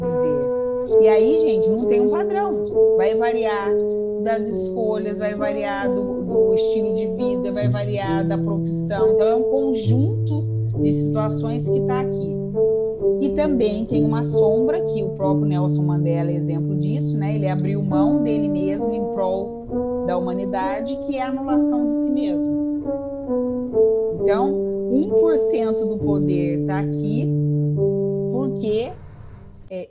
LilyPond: \new Staff \with { instrumentName = "tuba" } { \time 4/4 \tempo 4 = 67 b4 a4 gis4 a4 | gis4 fis4 cis'8 b8 a4 | b8 b,8 e4 a4 a,4 | d4 g4 a8 g8 fis8 d8 |
a4 d2. | d'4 ais4 b4 cis'4 | d'4. cis'8 b8 a8 g4 | a4 d2 g4 | }